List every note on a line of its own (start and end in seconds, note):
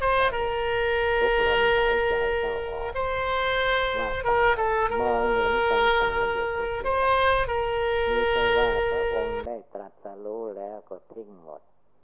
0.00 0.31 C5
0.31 2.92 A#4
2.94 4.24 C5
4.24 4.56 A#4
4.57 4.89 A4
4.89 6.84 A#4
6.84 7.47 C5
7.47 9.42 A#4